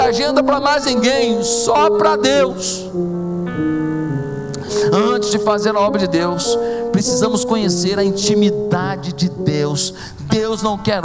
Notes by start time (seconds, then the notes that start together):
0.00 A#3
0.27 C4
0.57 C#4
0.87 B3
1.14 A#3
1.75 G#3
2.34 F#3
2.93 F3
3.54 D#3
4.07 C#3
4.68 G#3
5.87 C#4
6.44 A#3
7.05 B3
7.61 F3
7.95 G3
8.21 G#3
8.79 C#3
9.37 F#3